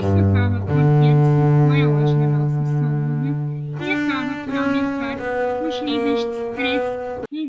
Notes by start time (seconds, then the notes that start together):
0.00 G2
0.68 D3
3.79 D4
4.49 C#4
5.18 B3
5.87 A#3
6.55 B3